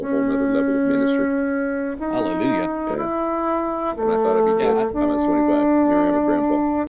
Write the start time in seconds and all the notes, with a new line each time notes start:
0.00 C#4
1.99 D#4
2.97 E4
3.96 A3
4.92 D4